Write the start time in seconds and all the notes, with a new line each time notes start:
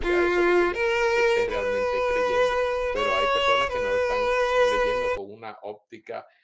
0.03 F4
0.74 A#4
1.49 B4
2.95 C#5
3.69 B4